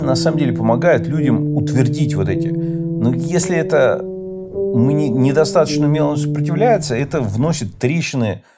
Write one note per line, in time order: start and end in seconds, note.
0.00 1.13 E3
1.13 2.26 D3
2.27 3.38 E3
3.38 4.51 F#3
4.53 5.66 G3
5.66 6.79 D3